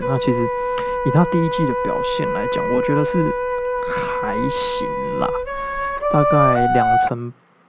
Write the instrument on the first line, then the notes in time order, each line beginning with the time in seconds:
flute
0.00 B4
5.45 C#5
6.00 D5
6.54 F#5